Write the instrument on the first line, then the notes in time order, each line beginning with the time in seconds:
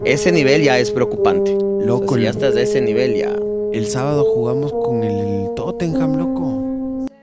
tuba
0.00 G#3
1.16 G3
2.35 G#3
4.12 A3
4.71 A#3
5.91 C4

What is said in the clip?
Ese nivel ya es preocupante. O sea, Loco, si ya estás a ese nivel, ya, el sábado jugamos con el, el Tottenham, loco.